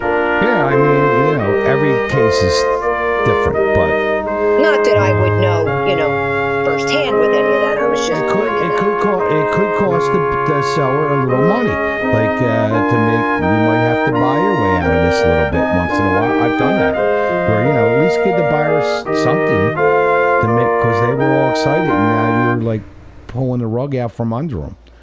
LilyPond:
<<
  \new Staff \with { instrumentName = "trumpet" } { \time 4/4 \tempo 4 = 85 ais'4 c''4 dis''2 | d''4 dis''4 c''2 | f''2 dis''4 cis''4~ | cis''4 c''4 cis''2 |
dis''2 gis''4 g''4 | ais''4 g''4 gis''4 g''4 | f''2. dis''4 | f''4 d''4 g''2 | }
  \new Staff \with { instrumentName = "horn" } { \time 4/4 f'2 ais'4 c''4 | ais'2 gis'2~ | gis'2.~ gis'8 g'8 | gis'1~ |
gis'2 ais'2~ | ais'4 d''4 dis''8 ais'4 dis''8~ | dis''2 d''4 ais'4 | c''4 ais'2. | }
  \new Staff \with { instrumentName = "trombone" } { \time 4/4 d'4 c'4 g'4 f'4~ | f'4 dis'2. | cis'2 c'4 cis'8 dis'8 | f'4 dis'4 f'2 |
c'8 cis'8 dis'4 f'4 dis'4 | f'4 ais'4 dis'8 f'8 g'8 gis'16 ais'16 | c''4 ais'4. gis'8 g'4 | f'2 dis'4 f'4 | }
  \new Staff \with { instrumentName = "tuba" } { \time 4/4 ais4 a4 g4 a4 | ais8 gis8 g4 gis4 gis,4 | cis2 gis4 ais4 | gis2 cis2 |
gis4 c'4 d'4 dis'4 | d'4 c'8 ais8 c'8 d'8 dis'8 c'8 | gis8 f8 ais2 dis4 | a4 ais4 dis'4 d'4 | }
>>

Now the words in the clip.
Yeah, I mean, you know, every case is different, but not that i would know you know firsthand with any of that i was just it could it could cost it could cost the, the seller a little money, like uh, to make you might have to buy your way out of this a little bit once in a while. I've done that, where you know at least give the buyers something to make because they were all excited, and now you're like pulling the rug out from under them.